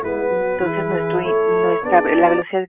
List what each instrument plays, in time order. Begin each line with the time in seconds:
0.00 tuba G#3, trombone B3, horn E4, trumpet B4
0.29 tuba F#3, horn F#4
0.59 tuba E3, trombone E4, horn G#4
1.22 tuba A3, horn A4, trumpet C#5
1.82 tuba B3, trombone D4, horn G#4, trumpet D5
2.14 horn F#4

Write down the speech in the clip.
entonces nuestro, nuestra, la velocidad